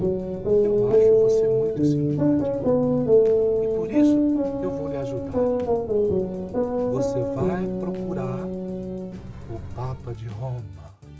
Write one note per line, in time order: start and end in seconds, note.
0.00 0.43 F#3
0.45 0.88 G#3
0.89 1.75 A3
1.75 2.17 D3
2.17 2.39 D4
2.40 2.62 C#4
2.64 3.06 B3
3.06 3.92 A3
3.92 4.35 D4
4.35 5.33 C#4
5.33 5.66 B3
5.66 5.87 A#3
5.87 6.09 G#3
6.09 6.53 F#3
6.54 6.95 B3
6.95 7.39 C#4
7.39 9.13 F#3